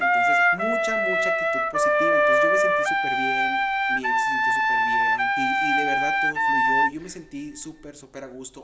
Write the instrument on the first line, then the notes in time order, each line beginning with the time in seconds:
trumpet
0.00 F5
0.58 E5
1.73 D5
2.85 G5
4.03 A5
5.18 G5
6.34 A5